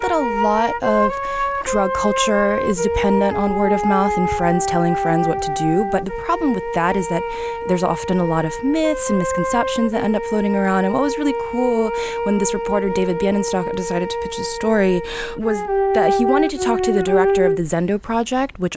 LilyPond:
\new Staff \with { instrumentName = "flute" } { \time 4/4 \tempo 4 = 109 ais'4. c''8 cis''4 c''4~ | c''4 ais'4 gis'2 | g'2. ais'4~ | ais'1 |
c''2 ais'2~ | ais'1~ | ais'1 | gis'8 g'4. fis'4 g'4 | }